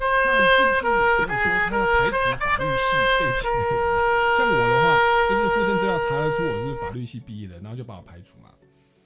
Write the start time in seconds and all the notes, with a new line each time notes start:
0.00 C5
0.83 A#4
1.28 G#4
1.71 A#4
2.12 C5
2.40 D5
2.58 C5
3.43 A#4